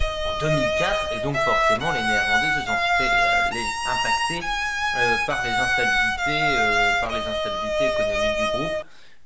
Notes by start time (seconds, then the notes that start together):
0.00 D#5
1.34 E5
1.80 F#5
2.66 F5
3.51 A#5
4.41 G#5
5.30 F#5
6.17 F5
7.09 D#5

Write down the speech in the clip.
en 2004, et donc forcément les Néerlandais se sentaient euh, impactés euh, par, les instabilités, par les instabilités économiques du groupe,